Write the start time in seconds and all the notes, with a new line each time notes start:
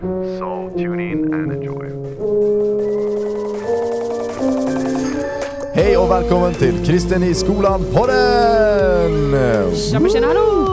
0.01 F#3
0.73 F3
1.09 D#3
1.44 C#3
2.19 G#3
3.64 A#3
4.39 C4
5.13 C#4
5.82 A#3
6.58 F3
7.32 F#3
8.06 G#3